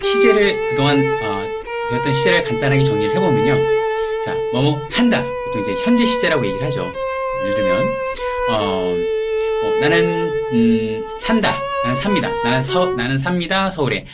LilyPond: \new Staff \with { instrumentName = "violin" } { \time 4/4 \tempo 4 = 147 g'4 a'2. | ais'2 a'2~ | a'1 | b'1~ |
b'4 c''2. | b'4 a'2.~ | a'2.~ a'8 b'8 | cis''4. b'8 ais'4 fis'4 | }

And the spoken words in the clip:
시제를 그동안, 어, 배웠던 시제를 간단하게 정리를 해보면요. 자, 뭐뭐 한다. 보통 이제 현재 시제라고 얘기를 하죠. 예를 들면, 어, 뭐, 나는, 음, 산다. 나는 삽니다. 나는 서, 나는 삽니다. 서울에.